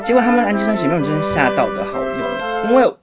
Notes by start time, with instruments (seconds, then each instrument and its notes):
0.00 clarinet C4, oboe A4, flute F5
0.06 bassoon A3
0.26 bassoon B3, clarinet D4
0.47 bassoon C4, clarinet E4, oboe G4, flute E5
0.72 clarinet F4, oboe A4
0.97 bassoon G3, clarinet G4, oboe B4, flute D5
1.91 bassoon C4, oboe C5, flute E5
2.19 bassoon B3
2.38 bassoon A3, clarinet A4, flute F5